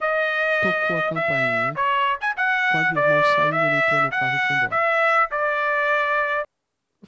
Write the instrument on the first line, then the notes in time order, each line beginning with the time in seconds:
trumpet
0.01 D#5
1.14 E5
1.75 C#5
2.21 G#5
2.36 F#5
2.95 D5
3.52 E5
4.11 F#5
4.70 E5
5.31 D5